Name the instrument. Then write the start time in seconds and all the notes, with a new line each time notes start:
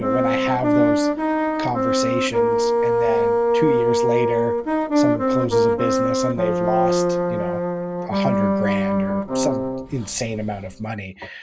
bassoon
0.00 C4
0.62 D4
1.16 D#4
1.73 C4
2.32 A#3
4.65 D#4
4.89 D4
5.18 C4
5.50 A#3
5.76 C4
6.36 F3
8.10 G3
9.26 C3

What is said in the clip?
know, when I have those conversations and then two years later someone closes a business and they've lost, you know, a hundred grand or some insane amount of money.